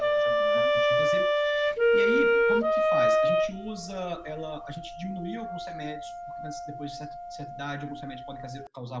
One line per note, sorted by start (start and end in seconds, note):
0.00 1.74 D5
1.76 2.61 A#4
2.61 3.47 D#5
3.47 8.67 F5